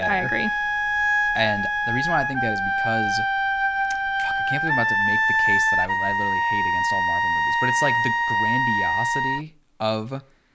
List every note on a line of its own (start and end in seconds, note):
0.00 2.34 G#5
2.34 4.68 G5
4.68 5.86 A5
5.87 9.40 A#5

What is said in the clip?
better. I agree. And the reason why I think that is because, fuck, I can't believe I'm about to make the case that I would I literally hate against all Marvel movies. But it's like the grandiosity of